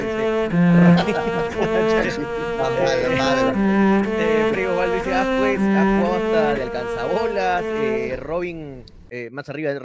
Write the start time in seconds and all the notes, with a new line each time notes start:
0.00 A3
0.51 F3
1.00 A#3
1.54 A3
2.04 A#3
3.05 C4
3.53 G3
4.04 A3
4.54 A#3
5.04 C4
5.56 G3
6.05 A3
6.57 A#3
7.57 A3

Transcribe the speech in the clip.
dice Robin Sánchez. eh, eh, Osvaldo dice, Ascuez ha jugado hasta de alcanzabolas, eh, Robin eh, más arriba,